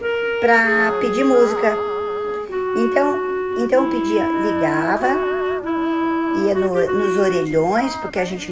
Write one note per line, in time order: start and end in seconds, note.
0.00 0.62 A#4
0.64 2.49 G#4
2.49 3.73 F#4
3.73 4.98 E4
4.99 5.61 F#4
5.63 6.52 E4
6.52 6.68 F#4
6.72 6.85 G4
6.85 7.47 F#4